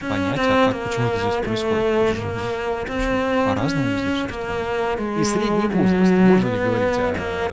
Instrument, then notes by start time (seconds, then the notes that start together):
cello
0.01 C#4
0.36 C4
0.71 A#3
1.45 A3
2.15 A#3
2.87 C4
3.57 C#4
4.29 A#3
4.98 G#3
5.73 F#3
6.42 B3
7.18 A#3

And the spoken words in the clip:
понять, а как, почему это здесь происходит. Тут же, в общем, по-разному везде все устроено. И средний возраст. Можно ли говорить о